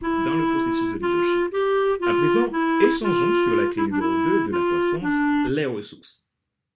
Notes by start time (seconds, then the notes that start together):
0.01 E4
1.00 F4
1.51 G4
1.99 F4
2.50 E4
3.01 F4
3.75 E4
3.89 D4
4.00 E4
4.49 F4
5.00 D4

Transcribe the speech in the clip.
dans le processus de leadership. À présent, échangeons sur la clé numéro 2 de la croissance, les ressources.